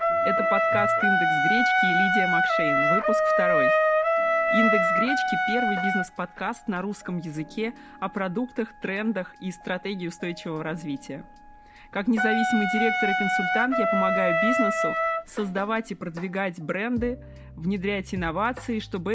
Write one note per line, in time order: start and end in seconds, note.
0.00 1.01 E5
1.01 2.49 F#5
2.49 3.00 E5
3.02 4.03 D#5
4.03 5.05 E5
5.07 6.06 F#5
6.06 12.16 G#5
12.16 13.69 F#5
13.71 15.23 E5